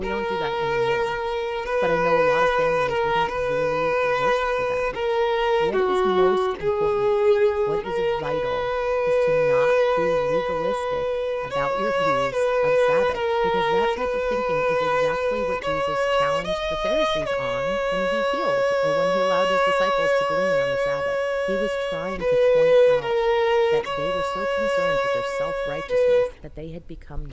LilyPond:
\new Staff \with { instrumentName = "violin" } { \time 4/4 \tempo 4 = 73 ais'2 b'4. ais'8 | b'2 ais'4 fis'4 | gis'4. ais'8 b'2~ | b'2 cis''4 b'4 |
ais'4 b'2 cis''4 | dis''4 cis''2.~ | cis''2. b'4 | ais'4 cis''2~ cis''8 b'8 | }